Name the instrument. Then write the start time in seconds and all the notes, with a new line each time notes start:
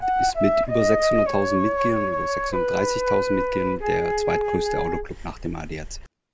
flute
0.00 F#5
0.34 E5
0.67 D#5
1.25 C#5
2.51 B4
3.80 G#4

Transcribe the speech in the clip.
ist mit über 600.000 Mitgliedern, über 630.000 Mitgliedern der zweitgrößte Autoclub nach dem ADAC.